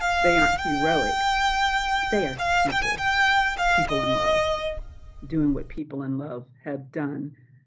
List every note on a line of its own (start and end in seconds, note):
0.00 0.58 F5
0.58 2.36 G5
2.38 2.68 F5
2.71 2.82 G5
2.82 2.97 G#5
2.97 3.56 G5
3.57 3.87 F5
3.88 4.77 D#5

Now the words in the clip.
They aren't heroic. they are people, people in love, doing what people in love have done